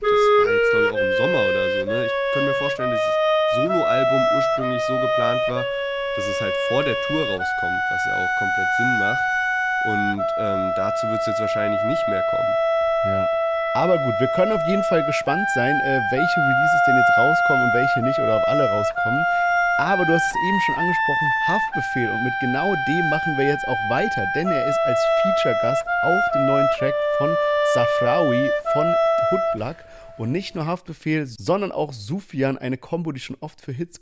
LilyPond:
\new Staff \with { instrumentName = "clarinet" } { \time 4/4 \tempo 4 = 65 gis'8 ais'8 c''4 cis''4 dis''4 | e''4 dis''4 cis''2 | fis''2. e''4~ | e''1~ |
e''8 g''4 f''2 e''8~ | e''8 f''4 g''8 ais''8 a''4 g''8~ | g''2~ g''8 e''4. | f''8 e''8 d''2 e''4 | }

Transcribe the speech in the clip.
Das war jetzt, glaube ich, auch im Sommer oder so. Ne? Ich könnte mir vorstellen, dass dieses Solo-Album ursprünglich so geplant war, dass es halt vor der Tour rauskommt, was ja auch komplett Sinn macht. Und ähm, dazu wird es jetzt wahrscheinlich nicht mehr kommen. Ja. Aber gut, wir können auf jeden Fall gespannt sein, äh, welche Releases denn jetzt rauskommen und welche nicht oder ob alle rauskommen. Aber du hast es eben schon angesprochen, Haftbefehl. Und mit genau dem machen wir jetzt auch weiter, denn er ist als Feature-Gast auf dem neuen Track von Safrawi von Hoodblack und nicht nur Haftbefehl, sondern auch Sufian, eine Combo, die schon oft für Hits